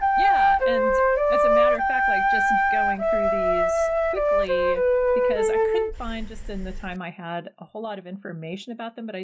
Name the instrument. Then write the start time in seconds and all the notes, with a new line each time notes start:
flute
0.00 G5
0.60 C5
1.16 D5
1.77 G5
2.98 E5
4.15 D5
4.47 C5
4.75 B4
5.35 A4